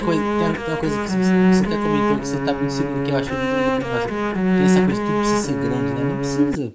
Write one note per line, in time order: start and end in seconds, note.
0.00 0.55 G#3
0.56 0.83 A#3
0.85 1.09 G#3
1.09 1.63 F#3
1.65 2.18 G#3
2.18 3.27 C#3
3.28 3.81 C4
3.81 4.08 A#3
4.08 4.35 G#3
4.35 4.89 F#3
4.90 5.43 G#3
5.43 6.53 C#3